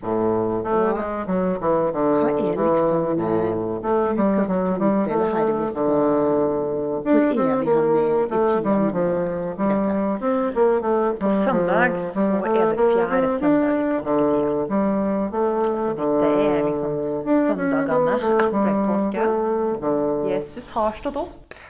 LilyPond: \new Staff \with { instrumentName = "bassoon" } { \time 4/4 \tempo 4 = 94 a,4 a8 gis8 fis8 e8 d4 | e4 a,4 a8 g8 fis8 g8 | a4 d2 d'8 c'8 | ais4 a8 g8 f4 g4 |
c'8 ais8 a8 g8 f4 g8 a8 | ais8 c'8 d'4 d4 g4 | a4 d2 d'8 cis'8 | b8 a8 g4 a4 d4 | }